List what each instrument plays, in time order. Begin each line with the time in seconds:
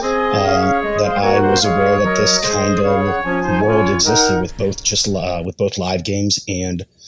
0.00 bassoon C4, clarinet G#4, oboe D#5, flute G#5
0.43 bassoon C#4, flute F5
0.60 oboe C#5
0.82 bassoon G#3, flute D#5
1.02 oboe C5, flute F5
1.20 bassoon A#3, clarinet F#4, oboe C#5, flute F#5
1.42 oboe C5
1.60 bassoon G#3, clarinet G#4, oboe C#5, flute F5
2.02 bassoon F#3, clarinet A#4, flute D#5
2.42 bassoon G#3, clarinet G#4, oboe C5
2.83 bassoon C#3, oboe C#5, flute F5
3.05 flute F#5
3.22 bassoon F3, clarinet C#4, flute G#5
3.43 clarinet D#4, oboe C5
3.62 bassoon C#3, clarinet F4, oboe C#5
4.02 bassoon D#3, clarinet D#4, oboe A#4, flute F#5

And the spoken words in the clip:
uh, that I was aware that this kind of world existed with both just uh, with both live games and